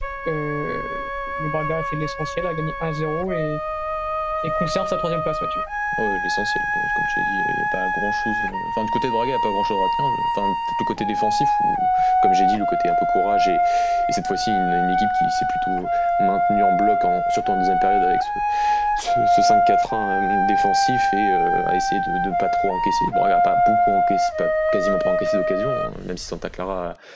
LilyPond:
\new Staff \with { instrumentName = "flute" } { \time 4/4 \tempo 4 = 74 cis''1 | dis''2. gis''4~ | gis''2~ gis''8 ais''4.~ | ais''4. gis''4 fis''4 f''8~ |
f''4. fis''2 f''8~ | f''4. fis''4 gis''4 f''8~ | f''8 g''2. f''8 | ais''8 f''4. dis''2 | }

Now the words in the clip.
Euh, mais Braga a fait l'essentiel, a gagné 1-0 et, et conserve sa troisième place, Mathieu. Ouais, l'essentiel, comme tu as dit, il n'y a pas grand chose. Enfin, du côté de Braga, il n'y a pas grand chose à retenir. Enfin, le côté défensif, ou comme j'ai dit, le côté un peu courage, et, et cette fois-ci, une, équipe qui s'est plutôt maintenue en bloc, en, surtout en deuxième période, avec ce, ce, 5-4-1 euh, défensif, et euh, a essayé de ne pas trop encaisser. Braga n'a pas beaucoup encaissé, pas, quasiment pas encaissé d'occasion, hein, même si Santa Clara